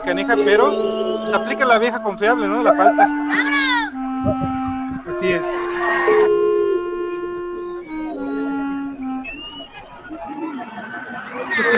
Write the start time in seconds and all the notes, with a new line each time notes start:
0.00 C#4
0.56 A3
2.23 D4
3.89 C4
5.04 F4
7.84 D#4
8.12 C#4
8.95 C4